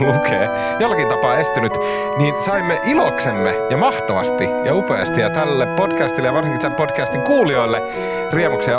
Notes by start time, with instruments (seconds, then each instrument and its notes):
0.00 tuba B3, trombone D4, horn D5, trumpet G5
0.43 trombone E4
0.82 tuba A3, trombone F#4, horn C#5, trumpet A5
1.67 tuba G#3, horn D5, trumpet B5
2.52 tuba C#4, trombone E4, horn C#5, trumpet A5
2.94 tuba B3, trumpet G#5
3.34 tuba A3, trumpet F#5
4.16 tuba B3, trombone D#4, horn B4
5.01 tuba E3, trombone E4, trumpet G#5
5.83 tuba E4
6.26 tuba D#4
6.67 tuba C#4, horn C#5
7.09 tuba B3
7.51 tuba A#3, trombone F#4, trumpet F#5
7.92 tuba F#3, trombone E4, horn A#4
8.34 tuba G#3, trombone D#4, horn B4